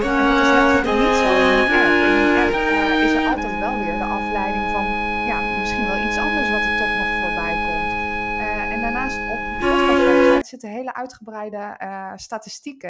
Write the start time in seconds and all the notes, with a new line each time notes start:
0.00 A#3 C#4 C#5 F#5
0.83 C4 G#4 D#5 G#5
1.24 F#4
1.66 D4 F4 A#4
2.52 D#4 G5
3.34 G#3 C5 G#5
9.59 C#4 F4 C#5
9.98 B4